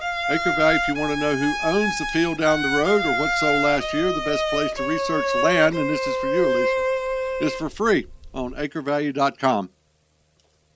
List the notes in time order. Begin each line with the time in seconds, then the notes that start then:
0.00 F5
0.95 G#5
2.40 F#5
2.84 F5
3.79 D#5
4.76 C#5
5.72 C5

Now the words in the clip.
Acre Value, if you want to know who owns the field down the road or what sold last year, the best place to research land, and this is for you, Alicia, is for free on acrevalue.com.